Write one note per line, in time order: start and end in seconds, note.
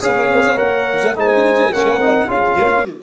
0.00 0.30 C#4
0.00 0.56 G#4
0.00 1.14 C#5
0.00 0.57 F5
0.30 0.58 C4
0.56 1.15 A#3
0.56 1.13 A#4
0.56 1.15 F#5
1.15 1.72 G#3
1.15 1.72 D#4
1.15 1.70 C5
1.15 1.72 G#5
1.70 1.97 A#3
1.70 2.00 C#4
1.70 2.27 A#4
1.70 2.30 F#5
1.97 2.25 C4
1.97 2.27 D#4
2.27 2.56 C#4
2.27 2.84 F4
2.27 2.58 G#4
2.27 2.85 F5
2.57 2.85 A#3
2.57 2.85 C#5